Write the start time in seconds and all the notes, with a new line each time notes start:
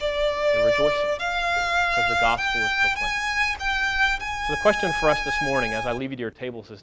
0.00 D5
1.19 F5
2.37 G5
2.95 G#5
3.59 G5
4.19 G#5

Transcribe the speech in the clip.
they're rejoicing because the gospel is proclaimed. So, the question for us this morning, as I leave you to your tables, is